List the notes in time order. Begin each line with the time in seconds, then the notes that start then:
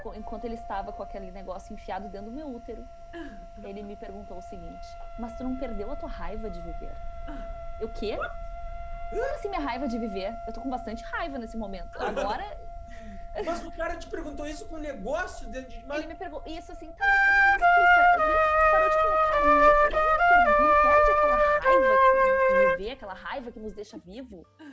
0.00 F5
17.00 G5
17.60 F5
18.17 D#5
19.32 D5
19.92 D#5
20.18 F5
20.45 D5
21.63 C5